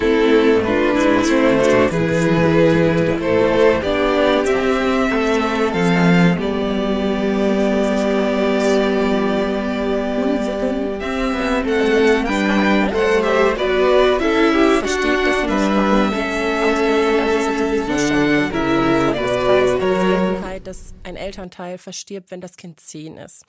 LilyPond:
<<
  \new Staff \with { instrumentName = "violin" } { \time 4/4 \tempo 4 = 94 a'4 b'4 c''4 b'4~ | b'4 c''4 d''4 e''4~ | e''4 f''4 d''2~ | d''1~ |
d''4~ d''16 e''4 fis''4 g''8.~ | g''16 fis''8 e''8 d''4 e''4 fis''8.~ | fis''16 e''2.~ e''8. | fis''4 e''4 d''4 cis''4 | }
  \new Staff \with { instrumentName = "violin" } { \time 4/4 e'4 f'8 e'4 fis'8 gis'4~ | gis'4 a'4 g'2 | a'2 g'2~ | g'1~ |
g'2~ g'16 a'4 b'8.~ | b'16 c''4 b'4 a'8 g'8 fis'8.~ | fis'16 b'4 a'2~ a'8.~ | a'4 ais'4 b'4 ais'4 | }
  \new Staff \with { instrumentName = "viola" } { \time 4/4 c'4 d'4 c'8 d'8 e'4~ | e'2 d'4 c'4~ | c'2 b2~ | b1~ |
b4~ b16 c'2 d'8.~ | d'16 a'8 g'8 fis'4 e'4 d'8.~ | d'4~ d'16 cis'2~ cis'8. | d'4 e'4 fis'2 | }
  \new Staff \with { instrumentName = "cello" } { \time 4/4 a4. gis8 a4 e4~ | e4 a4 b4 c'4 | a4 f4 g2~ | g1~ |
g4~ g16 c'8 b8 a4 g8.~ | g16 a4 b4 cis'4 d'8.~ | d'16 g4 a2~ a8. | d4 cis4 b,4 fis4 | }
>>